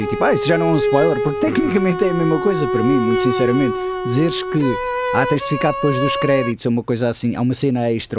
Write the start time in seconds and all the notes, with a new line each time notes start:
0.00 G#4
1.51 F#4
4.61 B4
5.38 C#5